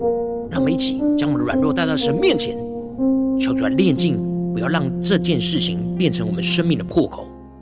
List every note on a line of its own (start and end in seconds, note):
0.00 0.49 A#3
0.54 0.98 C4
0.98 1.48 D4
1.52 2.00 C4
2.00 2.97 A#3
2.97 3.95 C4
3.95 6.89 F3